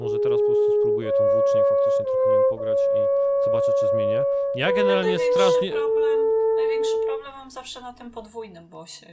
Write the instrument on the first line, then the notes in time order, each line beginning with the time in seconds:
horn
0.00 G#4
1.02 C#5
2.04 C5
2.57 C#5
4.63 B4
5.02 A4
5.15 B4
5.69 A4